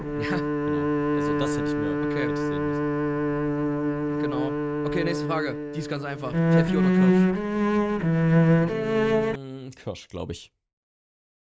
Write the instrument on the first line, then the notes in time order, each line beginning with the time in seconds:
cello
0.00 D3
6.32 E3
6.67 F#3
7.33 G#3
8.02 E3
8.67 A3